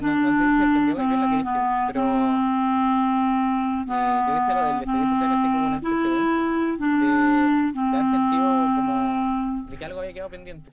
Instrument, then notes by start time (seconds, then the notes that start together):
clarinet
0.00 D4
0.95 C4
1.43 B3
1.94 C4
3.87 B3
4.83 C4
5.81 E4
6.77 D4
7.73 C4